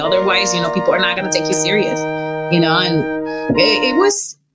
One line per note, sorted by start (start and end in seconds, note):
0.00 1.16 A#3
0.00 1.20 F4
0.00 1.18 D5
0.00 1.17 A#5
1.16 2.92 D#3
1.16 3.54 D#4
1.16 4.10 A#4
1.16 3.22 G5
2.93 3.52 D#4
3.24 3.53 G#5
3.53 4.10 D4
3.53 4.10 F4
3.53 4.10 A#5